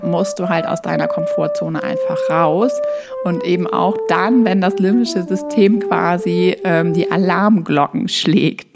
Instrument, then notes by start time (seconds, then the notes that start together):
horn
0.00 D5
0.39 E5
0.83 D5
1.74 C5
2.59 D5
3.07 C5
3.28 B4
3.51 A4
4.62 G4
4.82 F#4
5.04 E4
5.25 D4
5.69 G4
6.15 A4
6.57 G4